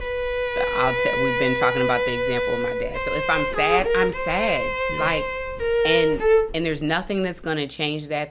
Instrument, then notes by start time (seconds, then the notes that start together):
viola
0.00 B4
2.94 C5
3.53 G#4
3.84 A#4
4.13 C5
5.59 A#4
6.20 A4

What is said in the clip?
I'll tell we've been talking about the example of my dad. So if I'm sad, I'm sad. Yeah. Like and and there's nothing that's going to change that.